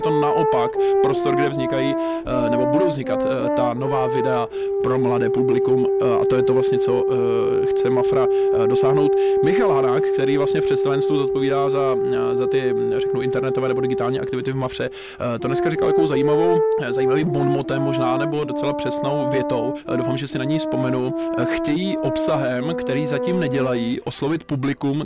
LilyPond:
\new Staff \with { instrumentName = "horn" } { \time 4/4 \tempo 4 = 80 a'4 g'8 f'8 e'4 d'4 | c'8 d'8 a'4 g'2~ | g'1~ | g'1~ |
g'1~ | g'8 f'8 g'8 a'4 g'8 f'8 e'8~ | e'8 d'2 e'8 dis'4 | e'4 dis'4 b2 | }